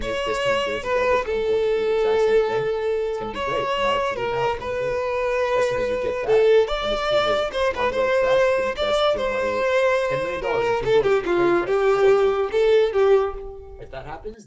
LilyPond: \new Staff \with { instrumentName = "violin" } { \time 4/4 \tempo 4 = 144 cis''2 b'4 a'4~ | a'1 | cis''2 ais'4 b'4~ | b'2. a'4 |
d''2 c''8 b'8 c''4~ | c''4 d''4 c''2~ | c''4 ais'4 a'8 g'8 f'4 | g'2 a'4 g'4 | }